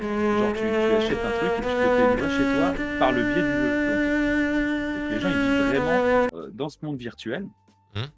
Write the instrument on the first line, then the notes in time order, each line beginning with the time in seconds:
cello
0.00 G#3
0.55 A3
1.11 A#3
1.63 B3
2.19 C#4
2.76 D4
5.21 C#4
5.75 B3